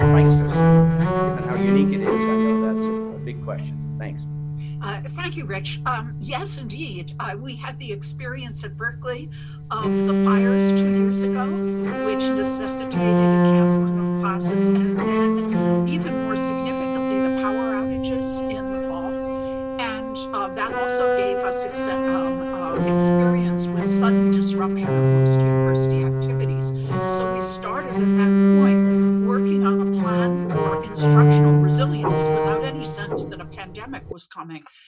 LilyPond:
\new Staff \with { instrumentName = "double bass" } { \time 4/4 \tempo 4 = 58 d8 e8 fis8 g8 a4 d4~ | d1~ | d4. g2 c'8~ | c'8 f4. g8 a8 f8 c'8~ |
c'1 | b4 c'4 f4 g4 | c2 fis4 g4~ | g4 f8 dis8 d4 dis4 | }